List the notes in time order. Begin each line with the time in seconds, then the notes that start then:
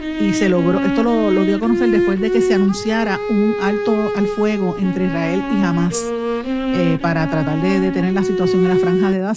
0.00 D#4
0.54 C#4
1.07 D#4
1.64 F4
2.16 F#4
2.68 G#4
4.82 C#4
5.90 A#3
6.44 C4
7.00 C#4
8.07 F#4